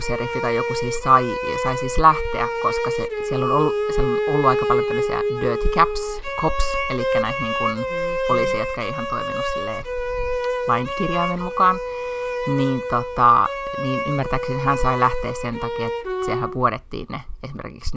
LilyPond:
\new Staff \with { instrumentName = "violin" } { \time 4/4 \tempo 4 = 116 ais'2 b'2 | ais'2 gis'2~ | gis'1 | cis''4. c''8 cis''4 c''4~ |
c''4 cis''2 b'4~ | b'4 cis''4 b'2~ | b'2 cis''4. b'8~ | b'2 ais'4 fis'4 | }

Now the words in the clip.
seriffi tai joku siis sai, sai siis lähteä, koska se, siellä, on ollut, siellä on ollut aika paljon tämmöisiä dirty caps, cops, eli näitä niin kuin mm-hmm. poliisia, jotka ei ihan toiminut silleen lainkirjaimen mukaan, niin tota, niin ymmärtääkseni hän sai lähteä sen takia, että siellä vuodettiin ne, esimerkiksi